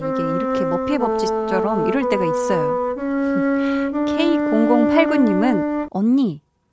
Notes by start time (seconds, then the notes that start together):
0.00 C4
0.97 A3
1.99 B3
2.95 C#4
3.91 D4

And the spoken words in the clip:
이게 이렇게 머피의 법칙처럼 이럴 때가 있어요. K0089님은, 언니,